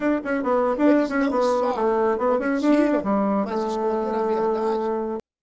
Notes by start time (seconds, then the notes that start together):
0.00 D4
0.24 C#4
0.43 B3
0.77 D4
1.08 C#4
1.30 B3
1.75 A3
2.18 B3
2.39 C#4
2.61 D4
3.03 G3
3.48 A3